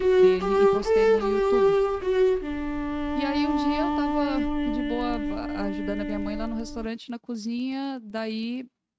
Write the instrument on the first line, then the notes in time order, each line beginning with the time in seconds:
viola
0.00 F#4
0.41 G4
0.85 A4
1.20 G4
2.02 F#4
2.41 D4